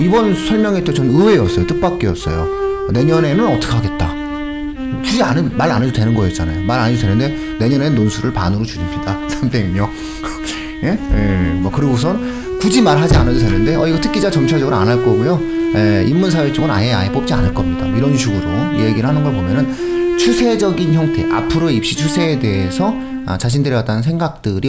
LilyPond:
\new Staff \with { instrumentName = "viola" } { \time 4/4 \tempo 4 = 82 dis'4 f'2 g'4 | f'8 dis'8 d'4. c'4 b8 | dis'1 | d'4 dis'2 cis'4 |
b4 fis'4 e'4 d'8 e'8 | fis'4 e'4 dis'4 b4 | c'4 d'4 c'4 f'4 | e'2 d'8 c'4. | }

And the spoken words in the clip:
이번 설명회 때 저는 의외였어요. 뜻밖이었어요. 내년에는 어떻게 하겠다. 굳이 안, 말안 해도 되는 거였잖아요. 말안 해도 되는데 내년엔 논술을 반으로 줄입니다. 300명. 예? 예. 뭐 그러고선 굳이 말하지 않아도 되는데 어 이거 특기자 점차적으로 안할 거고요. 예, 인문사회 쪽은 아예 아예 뽑지 않을 겁니다. 뭐 이런 식으로 얘기를 하는 걸 보면은 추세적인 형태, 앞으로의 입시 추세에 대해서 아, 자신들의 어떤 생각들이